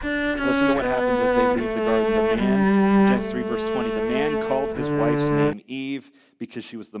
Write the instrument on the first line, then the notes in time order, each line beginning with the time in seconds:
cello
0.02 D4
0.38 C#4
0.79 B3
1.59 A3
2.38 G3
3.17 A3
4.77 D3